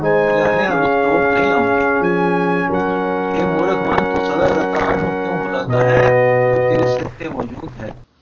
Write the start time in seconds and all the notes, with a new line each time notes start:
0.00 G#3 D#4 C5 G#5
0.68 C#4 G#4 F5
2.00 F3 G#5
2.68 F#3 A#4 F#5
5.66 B2 B3 F#4 D#5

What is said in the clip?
ਖਜ਼ਾਨਿਆਂ ਵਿੱਚ ਤੋੜ ਨਹੀਂ ਆਉਂਦੀ। ਇਹ ਮੂਰਖ ਮਨ ਤੂੰ ਸਦਾ ਰਤਾੜ ਨੂੰ ਕਿਉਂ ਬੁਲਾਉਂਦਾ ਹੈ, ਜੋ ਤੇਰੇ ਸਿਰ ਤੇ ਮੌਜੂਦ ਹੈ?